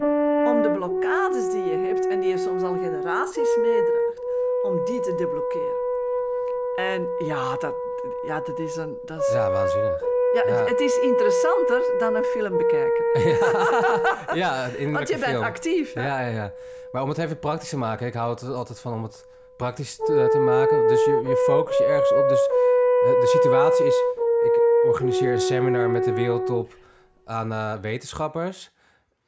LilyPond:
\new Staff \with { instrumentName = "horn" } { \time 4/4 \tempo 4 = 72 d'4 fis'2. | ais'4 b'2.~ | b'2. cis''4 | b'2. ais'4~ |
ais'4 b'2.~ | b'1 | a'4. b'8 cis''4 b'4~ | b'4 ais'4 fis'2 | }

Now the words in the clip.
om de blokkades die je hebt en die je soms al generaties meedraagt, om die te deblokkeren. En ja, dat, ja, dat is een... Dat is, Ja, waanzinnig. ja, ja. Het, het is interessanter dan een film bekijken. Ja, in Want je bent film. actief. hè? Ja, ja, ja. Maar om het even praktisch te maken, ik hou het altijd van om het praktisch te, te maken. Dus je, je focus je ergens op. Dus eh, de situatie is, ik organiseer een seminar met de wereldtop aan eh, wetenschappers.